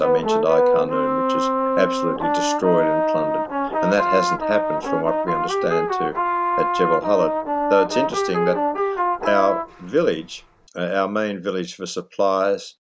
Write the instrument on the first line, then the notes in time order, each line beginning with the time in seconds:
trombone
0.00 B3
0.24 A3
0.45 B3
0.88 C4
2.21 D4
2.62 D#4
3.49 C#4
3.73 D#4
3.98 F4
4.39 D#4
4.84 C#4
5.05 D#4
5.27 F4
5.49 G4
5.69 G#4
5.89 F#4
6.16 F4
7.02 D#4
7.45 D4
7.90 D#4
8.13 G4
8.33 G#4
8.54 D4
8.75 G4
8.97 F4
9.23 E4